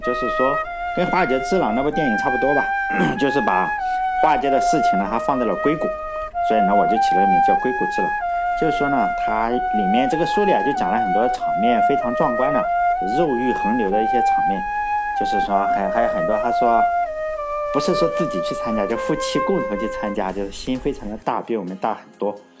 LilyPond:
\new Staff \with { instrumentName = "flute" } { \time 4/4 \tempo 4 = 95 dis''4 f''2 g''4~ | g''4 gis''4 fis''4 f''4 | dis''2 f''4 g''4 | gis''4 f''2 fis''4 |
gis''4 fis''4 f''4 dis''4 | f''8 fis''8 gis''4 g''4 gis''4 | g''8 f''8 dis''4 f''4 dis''8 d''8~ | d''2 c''2 | }